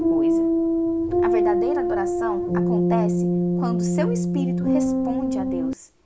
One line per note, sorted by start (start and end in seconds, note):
0.00 1.09 E4
1.11 2.47 F4
2.47 4.63 F3
4.63 5.72 C4